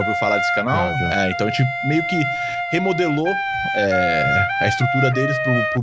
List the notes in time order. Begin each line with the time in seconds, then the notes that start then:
0.00 F5
0.67 F#5
1.30 F5
3.24 G5
3.90 F5
4.49 G5
4.80 F5
5.13 D#5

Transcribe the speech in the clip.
ouviu falar desse canal. Já, já. É, então a gente meio que remodelou é, a estrutura deles pro, pro